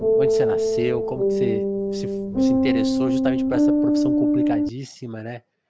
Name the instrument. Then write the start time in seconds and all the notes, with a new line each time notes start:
tuba
0.00 A3
1.16 G3
2.35 C4
3.51 D4